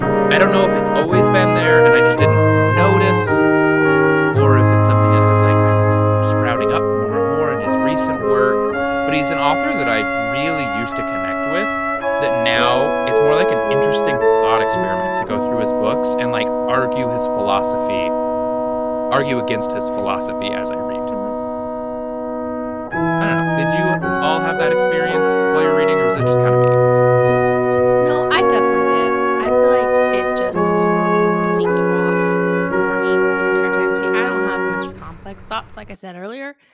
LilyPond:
<<
  \new Staff \with { instrumentName = "trumpet" } { \time 4/4 \tempo 4 = 55 dis'4 gis'8 ais'8 c''4 ais'4 | gis'2 dis''2 | f''2 e''4 gis''4~ | gis''4 a''4 fis''2~ |
fis''1~ | fis''4 gis''4 fis''4. e''8 | dis''2 cis''4 dis''4 | cis''4 b'4 ais'2 | }
  \new Staff \with { instrumentName = "horn" } { \time 4/4 ais4 dis'4. gis'8 g'4 | dis'2 gis'2~ | gis'2. cis''4~ | cis''2 b'2~ |
b'1~ | b'2. ais'4 | fis'1 | gis'2 fis'2 | }
  \new Staff \with { instrumentName = "trombone" } { \time 4/4 g4 gis8 ais8 dis8 f8 dis'8 cis'8 | c'2~ c'8 cis'8 dis'8 c'8 | cis'2. e'4~ | e'2 dis'2~ |
dis'1~ | dis'4 e'8 dis'8 cis'8 b8 cis'4 | b2 cis'4 b4 | gis4 cis'2. | }
  \new Staff \with { instrumentName = "tuba" } { \time 4/4 cis4 b,4 gis,4 dis4 | gis,2 gis8 ais8 c'8 gis8 | cis'2.~ cis'8 b8 | a8 gis8 a8 fis8 b2~ |
b1~ | b4 e4 fis2 | b,4 b4 ais4 b4 | f2 fis2 | }
>>